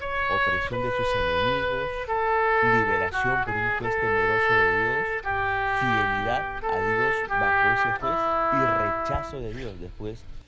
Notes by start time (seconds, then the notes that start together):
0.00 C#5
0.71 B4
2.07 A4
3.12 F#4
3.46 G#4
3.83 A4
5.23 G4
6.62 A4
7.28 G4
8.01 E4